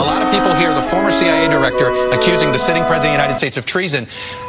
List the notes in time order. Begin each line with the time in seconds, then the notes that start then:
0.00 C4 D#4 D#5 F#5
0.84 C#4 E4 G#4 E5
1.29 A#4
1.68 B3 F#4 B4 D#5
2.13 A3
2.55 G#3 B3 E5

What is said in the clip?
A lot of people hear the former CIA director accusing the sitting president of the United States of treason.